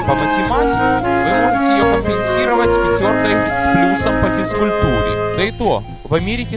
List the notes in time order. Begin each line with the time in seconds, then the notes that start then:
0.00 G#3 D#4 C5 G#5
0.51 A#3 C#4 A#4 F#5
0.75 C4 D#4
0.99 C#4 F4 G#4 F5
1.28 C4 D#4
1.50 C#4 C#5
1.79 A#3
2.01 G#3 G#4 C5 D#5
2.24 F#4
2.48 A#3 F4 A#4 C#5
2.99 C4 D#4 G#4 D#5
3.48 C#4 F5
3.97 C4 D#4 D#5
4.48 G#3 G#4 C5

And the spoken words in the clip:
по математике, вы можете ее компенсировать пятеркой с плюсом по физкультуре. Да и то, в Америке